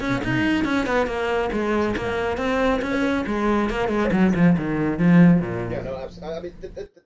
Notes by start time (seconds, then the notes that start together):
0.00 C#4
0.24 D#4
0.64 C#4
0.86 B3
1.06 A#3
1.52 G#3
1.96 A#3
2.37 C4
2.82 C#4
3.26 G#3
3.69 A#3
3.88 G#3
4.11 F#3
4.34 F3
4.57 D#3
4.98 F3
5.40 A#2